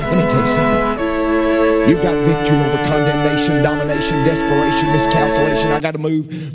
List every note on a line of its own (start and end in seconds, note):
0.00 0.98 G#3
0.00 0.99 B3
0.00 0.97 B4
0.00 0.97 E5
0.97 1.94 A3
0.97 1.94 E4
0.97 4.84 A4
0.97 1.93 C#5
1.94 2.91 D3
1.94 3.88 D4
1.94 3.89 F#5
2.94 3.86 D4
3.86 4.83 C#4
3.86 5.80 E4
3.86 5.80 A5
4.84 5.80 A3
4.84 5.80 C#5